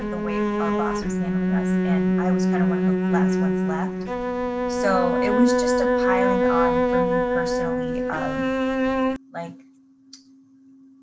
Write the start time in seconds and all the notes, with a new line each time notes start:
0.00 G#3
1.04 F#3
4.06 B3
8.16 C4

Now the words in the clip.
the way our boss was handling us. And I was kind of one of the last ones left. So it was just a piling on for me personally of like